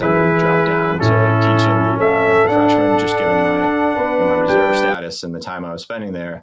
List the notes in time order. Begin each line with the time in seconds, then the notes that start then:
0.00 E3 E4 G#4 B4
0.98 A2 C#4 E4 A4
1.98 A3 A4 E5
2.47 D4 F#5
3.96 B3 B4
4.47 G3 G5